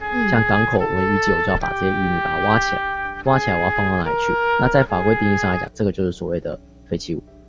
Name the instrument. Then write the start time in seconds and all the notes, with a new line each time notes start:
oboe
0.00 G#4
0.79 A4
1.61 G4
3.25 G#4
4.05 A#4
4.89 G#4